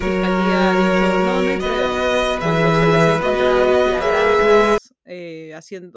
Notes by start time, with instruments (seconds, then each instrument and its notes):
0.00 cello F#3, viola F#4, violin A#4 C#5
1.59 cello B3, violin B4 D#5
2.40 cello E3, viola G#4, violin E5
3.20 cello B3, viola F#4, violin D#5
3.98 cello A#3, viola G#4, violin E5
4.41 cello G#3